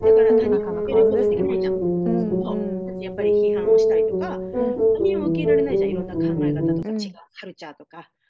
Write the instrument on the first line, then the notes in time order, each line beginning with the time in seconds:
tuba
0.01 A3
0.44 G#3
0.91 A3
1.11 G#3
1.37 F#3
1.81 F3
2.30 F#3
3.18 G#3
3.64 A3
4.10 F#3
4.53 B3
4.78 A3
4.99 G3
5.21 E3
5.43 A3
5.70 G3
5.90 F#3
6.13 E3
6.35 D3
6.59 E3